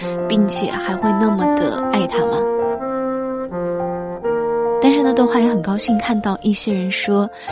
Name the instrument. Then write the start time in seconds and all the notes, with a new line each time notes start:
bassoon
0.00 F3
0.68 F4
1.02 E4
1.38 D4
1.72 C4
2.11 A#3
2.78 C4
3.50 F3
4.21 A#3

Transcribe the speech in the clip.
并且还会那么的爱他吗？但是呢，豆花也很高兴看到一些人说